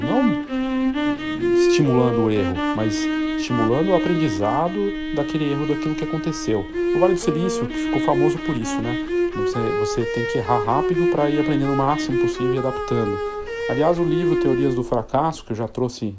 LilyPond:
\new Staff \with { instrumentName = "viola" } { \time 4/4 \tempo 4 = 129 d'4 c'4 d'8 dis'8 f'4 | ais4 c'8 d'8 dis'4. d'8 | dis'4. d'8 dis'2~ | dis'2~ dis'8 f'4 ais8~ |
ais8 dis'4 f'8 dis'8 cis'8 dis'8 f'8 | fis'8 gis'4 ais'4 gis'8 fis'8 f'8 | dis'4 gis'8 dis'8 f'8 fis'8 gis'4~ | gis'4 ais'4 f'2 | }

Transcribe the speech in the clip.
não estimulando o erro, mas estimulando o aprendizado daquele erro, daquilo que aconteceu. O Vale do Silício, que ficou famoso por isso, né? Você, você tem que errar rápido para ir aprendendo o máximo possível e adaptando. Aliás, o livro Teorias do Fracasso, que eu já trouxe